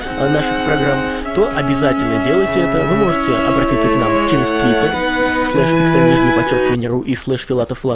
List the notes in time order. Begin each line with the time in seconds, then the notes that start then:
0.00 C4 D#4 G#4 F#5
1.23 C#4 E5
2.47 C#3
3.08 C#4 E4 C#5
3.69 A3
4.00 G#3
4.28 A3 F#5
4.92 B3 D#4 B4
5.52 E3 E4 G#5
6.15 E4
6.46 D#4 F#4